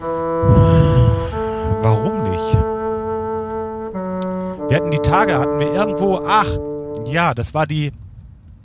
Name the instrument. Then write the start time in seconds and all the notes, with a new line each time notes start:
bassoon
0.00 E3
1.30 A3
3.92 F#3
4.56 D3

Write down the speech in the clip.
Warum nicht? Wir hatten die Tage, hatten wir irgendwo, ach, ja, das war die